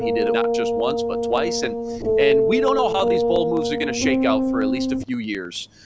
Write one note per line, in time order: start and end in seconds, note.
0.00 2.00 A#3
2.03 3.00 A3
3.00 4.00 A#3
4.01 5.01 C4